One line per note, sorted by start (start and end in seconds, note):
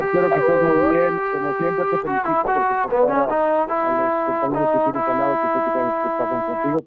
0.00 2.05 G4
2.05 2.24 F#4
2.24 2.45 E4
2.47 2.88 F#4
2.90 3.07 B3
3.07 3.28 C#4
3.29 3.68 D#4
3.68 4.50 E4
4.54 4.94 D#4
4.94 6.78 E4